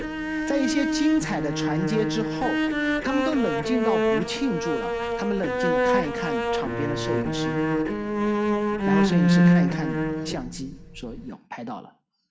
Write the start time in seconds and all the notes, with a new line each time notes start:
0.00 D#4
1.21 D#3
2.42 D#4
2.71 D4
3.04 C4
3.33 A#3
3.63 A3
4.21 A#3
5.45 B3
6.04 A#3
6.65 A#2
7.24 D#3
7.88 G#3
8.79 G3
9.08 F3
9.69 D#3